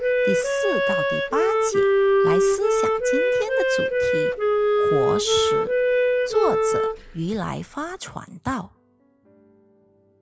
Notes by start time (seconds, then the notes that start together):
0.00 B4
0.43 C#5
1.30 A4
1.71 G4
2.59 A4
3.00 B4
3.47 C5
3.90 B4
4.37 G#4
5.24 A4
5.66 B4
6.30 A4